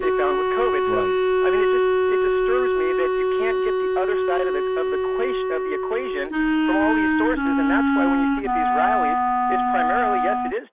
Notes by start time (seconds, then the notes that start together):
0.00 F#4
6.30 D#4
7.35 C#4
8.44 B3